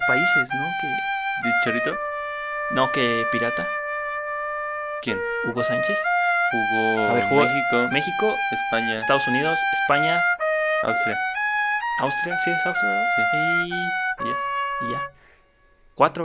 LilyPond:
\new Staff \with { instrumentName = "trumpet" } { \time 4/4 \tempo 4 = 127 f''4 g''2 f''8 dis''8 | d''1~ | d''2~ d''8. ais'4 dis''16~ | dis''8. f''4 g''4 f''4~ f''16~ |
f''8. g''2~ g''16 gis''4 | g''4 f''4 dis''4 f''8 fis''8 | gis''4 ais''8 gis''8 fis''4 f''4~ | f''4 fis''4 cis''2 | }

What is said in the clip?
países, ¿no? Que ¿Chicharito? no que Pirata. ¿Quién? Hugo Sánchez. Jugó ver, jugó México, México, España, Estados Unidos, España, Austria. Austria, sí es Austria, ¿verdad? Sí. Y, Y ya. y ya. Cuatro,